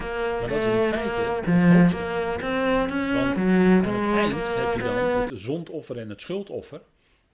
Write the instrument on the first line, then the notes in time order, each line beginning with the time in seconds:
cello
0.00 A#3
0.48 A3
0.95 A#3
1.46 F3
1.91 A#3
2.41 C4
2.89 C#4
3.36 F#3
3.84 G#3
4.31 A#3
4.80 B3